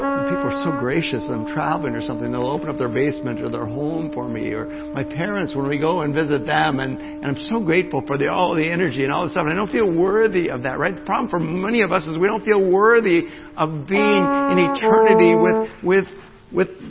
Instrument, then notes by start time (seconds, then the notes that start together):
trombone
0.00 C#4
0.87 D4
13.94 C#4
14.80 A3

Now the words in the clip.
and people are so gracious. I'm traveling or something. They'll open up their basement or their home for me. Or my parents when we go and visit them, and, and I'm so grateful for the, all the energy and all the stuff. And I don't feel worthy of that. Right? The problem for many of us is we don't feel worthy of being in eternity with with with